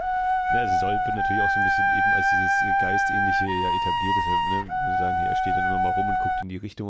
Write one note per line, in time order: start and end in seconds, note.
0.00 1.16 F#5
1.16 3.46 G5
3.46 4.63 A#5
4.68 6.43 F#5